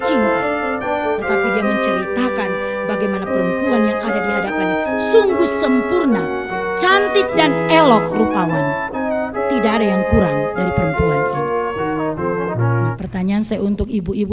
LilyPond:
<<
  \new Staff \with { instrumentName = "trumpet" } { \time 4/4 \tempo 4 = 148 f''2 g''4 f''4 | dis''4 d''2. | dis''2 f''4 g''4 | gis''4 e''2 fis''4~ |
fis''4 dis''4 e''2 | fis''8 gis''8 a''4 gis''8 fis''8 e''4 | dis''2 f''2 | cis''2 c''4 ais'4 | }
  \new Staff \with { instrumentName = "horn" } { \time 4/4 c''4 d''2 c''8 b'8 | c''4 b'2. | c''2 cis''8 c''8 ais'4 | gis'2. fis'4 |
ais'4 b'2.~ | b'4 cis''4 dis''4 cis''4 | c''2 cis''4 c''4 | ais'2 a'4 f'4 | }
  \new Staff \with { instrumentName = "trombone" } { \time 4/4 a'2 d'4 g'4~ | g'1~ | g'4 gis'2 dis'4~ | dis'4 cis'2. |
fis'2 gis'2 | fis'4 e'4 dis'4 gis'4~ | gis'2. f'4~ | f'4 fis'8 dis'8 c'8 cis'16 dis'16 cis'4 | }
  \new Staff \with { instrumentName = "tuba" } { \time 4/4 f'8 e'8 d'8 c'8 b8 a8 g4 | c'4 g2. | c'4 gis4 cis'4 dis'4 | c'4 cis'2 ais4 |
fis4 b4 e2 | dis'4 cis'4 c'4 cis'4 | gis2 cis'4 a4 | ais4 dis4 f4 ais,4 | }
>>